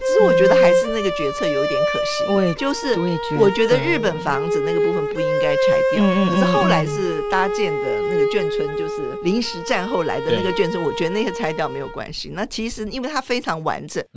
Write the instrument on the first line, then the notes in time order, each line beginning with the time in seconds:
violin
0.00 C5
0.84 D5
2.57 A#4
4.31 G#4
5.15 C5
5.99 C#5
6.84 G#4
9.42 A#4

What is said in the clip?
只是我觉得还是。那个决策有一点可惜，我也就是我觉得日本房子那个部分不应该拆掉。可是后来是搭建的那个眷村，就是临时战后来的那个眷村，我觉得那些拆掉没有关系。那其实因为它非常完整，